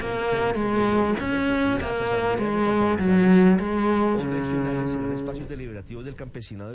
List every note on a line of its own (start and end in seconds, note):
0.00 0.54 A#3
0.54 1.14 G#3
1.19 1.79 C#4
1.80 2.38 A#3
2.38 2.98 G#3
2.98 3.58 F#3
3.59 4.19 G#3
4.19 5.39 C#3